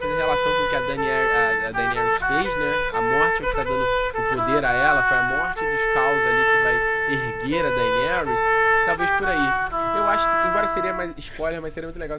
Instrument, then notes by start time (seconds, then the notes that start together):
oboe
0.00 B4
0.96 A4
1.73 G4
1.94 A4
2.20 F#4
2.44 B4
2.92 A4
3.42 B4
3.54 A4
3.64 B4
4.13 A4
4.36 E4
4.62 F#4
5.55 A4
7.51 B4
8.25 A4
8.98 G4
9.21 F#4
9.70 E4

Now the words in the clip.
fazer relação com o que a, Daener a, Daenerys fez, né? A morte é o que tá dando o poder a ela, foi a morte dos caos ali que vai erguer a Daenerys. Talvez por aí. Eu acho que, embora seria mais spoiler, mas seria muito legal